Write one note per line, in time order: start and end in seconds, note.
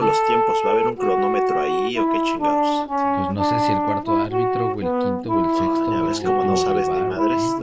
0.00 0.94 A4
0.96 1.91 F#4
1.92 2.38 E4
2.38 2.86 D4
2.86 3.33 C#4
3.35 4.03 D4
4.03 4.27 E4
4.28 4.75 F#4
4.79 5.25 B3
5.25 6.19 E4
6.19 7.13 F#4
7.13 7.61 E4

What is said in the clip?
güey. los tiempos? ¿Va a haber un cronómetro ahí o qué chingados? sí. Pues no sé si el cuarto árbitro o el quinto o el No, sexto. ya o ves como no sabes ni madres. ¿eh,